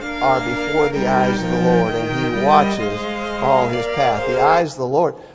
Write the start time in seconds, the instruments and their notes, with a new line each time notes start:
0.00 cello A#3, viola D4, violin F5
0.06 violin A#4
0.93 cello G3, viola D#4, violin G5
1.40 cello F3
1.85 cello D#3, viola A#4, violin D#5
2.32 cello G3
2.77 cello G#3, viola C5, violin F5
3.68 cello A#3, viola A#4, violin D5
4.17 viola G#4, violin C5